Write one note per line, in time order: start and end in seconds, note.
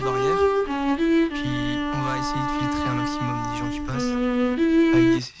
0.00 0.65 G4
0.66 0.98 C#4
0.98 1.30 E4
1.30 3.91 D4
3.93 4.57 B3
4.57 5.19 E4